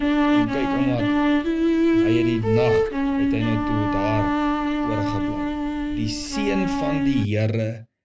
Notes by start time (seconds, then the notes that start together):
0.00 D4
0.47 C#4
0.99 D4
1.44 E4
2.43 A4
2.91 C#4
3.39 D4
6.30 C#4